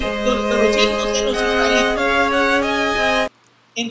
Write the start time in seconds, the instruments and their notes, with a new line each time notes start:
0.00 cello G#3, viola G#4, violin C5 D#5
1.32 cello C4, violin D#5 F#5
1.95 cello C#4, violin C#5 F5
2.32 violin F#5
2.62 violin D#5 G#5
2.96 cello C4